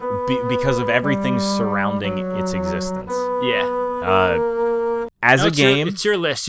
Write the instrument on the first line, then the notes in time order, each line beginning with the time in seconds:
bassoon
0.00 B3
1.02 G3
2.02 F#3
3.06 B3
4.05 A#3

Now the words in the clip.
be- because of everything surrounding its existence. Yeah. Uh, as No, a it's your- game, it's your list.